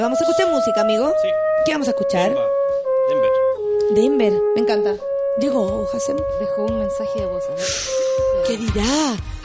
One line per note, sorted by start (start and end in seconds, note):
0.00 1.05 E5
1.05 1.77 D#5
1.77 2.84 C#5
2.84 3.55 C5
3.55 4.98 G#4
4.98 7.84 C#5
7.85 8.56 C5